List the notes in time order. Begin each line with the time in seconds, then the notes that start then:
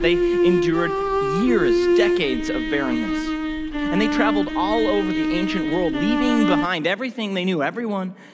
0.00 F4
0.73 G4
1.46 F4
2.22 D#4
3.72 D4
4.47 D#4
5.93 D4